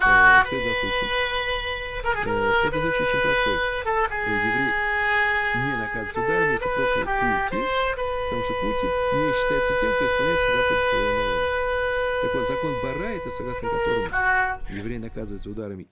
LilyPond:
\new Staff \with { instrumentName = "oboe" } { \time 4/4 \tempo 4 = 132 fis'4 b'2.~ | b'8 ais'16 gis'16 ais'4 b'2~ | b'8 a'8 gis'2.~ | gis'4. a'4 b'4 g'8~ |
g'8 c''4 b'2~ b'8~ | b'1~ | b'1~ | b'2 ais'4 fis'4 | }